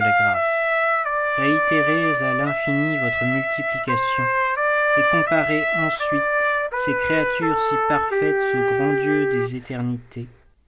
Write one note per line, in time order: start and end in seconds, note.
0.00 0.34 F5
0.34 1.05 E5
1.05 2.45 D5
2.45 3.87 E5
3.88 4.56 C5
4.56 5.27 D5
5.27 5.97 E5
5.99 6.69 D5
6.72 7.41 B4
7.41 8.11 A4
8.11 9.52 G4